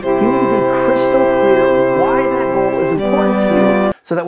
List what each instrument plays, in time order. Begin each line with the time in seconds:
0.00 cello C3, saxophone E4 G4, violin C5
2.95 cello G3, saxophone B3, violin D5
3.45 saxophone F4